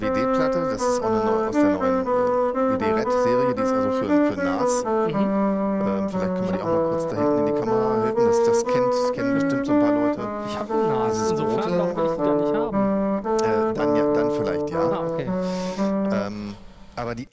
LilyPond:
\new Staff \with { instrumentName = "bassoon" } { \time 4/4 \tempo 4 = 118 c'4. b8 a4 d'8 c'8 | b4 c'8 a8 b4 c'4 | d'8 cis'8 b8 a8 g2 | fis4 e4 d4 a4 |
ais4 b4 cis'4 d'4 | gis4 a2 f8 e8 | d4 g4 a4 d4~ | d4 e4 fis4 g4 | }